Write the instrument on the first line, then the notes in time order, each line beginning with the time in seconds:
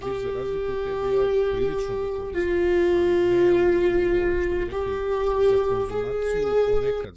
viola
0.01 G4
2.33 F4
4.71 G4
5.89 G#4